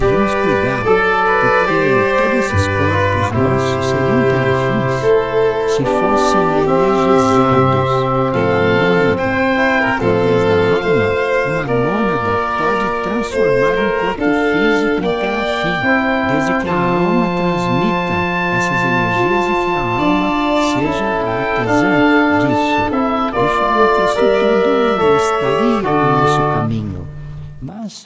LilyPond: <<
  \new Staff \with { instrumentName = "oboe" } { \time 4/4 \tempo 4 = 72 d''1 | c''2. d''4 | e''2 f''4 g''4 | f''2 d''2 |
c''4 f''4 g''2 | a''1~ | a''4. g''8 f''4 a''8 e''8 | d''4 e''2 d''4 | }
  \new Staff \with { instrumentName = "violin" } { \time 4/4 b'4 a'8 b'8 c''4 b'4 | g'2 a'4 g'4~ | g'2 a'4 c''8. ais'16 | a'4 c''4 ais'2 |
c''8 ais'8 a'4 d''4 c''4~ | c''1 | d''4 a'2. | d''2 cis''4 a'4 | }
  \new Staff \with { instrumentName = "trombone" } { \time 4/4 g'4 a'4 g'4. f'8 | e'2. d'4 | c'2.~ c'8 e'8 | c'4 f'2.~ |
f'2. e'4 | f'1~ | f'4 e'4 d'4. e'8 | f'4 ais'4 a'8 g'8 fis'4 | }
  \new Staff \with { instrumentName = "tuba" } { \time 4/4 g4 fis4 g4 g,4 | c2 a4 b4 | c'4 c4 f4 c'4 | f4 a4 ais2 |
a4 d'4 ais4 c'4 | f2. f'4 | d'4 cis'4 d'4. c'8 | ais8 a8 g4 a4 d4 | }
>>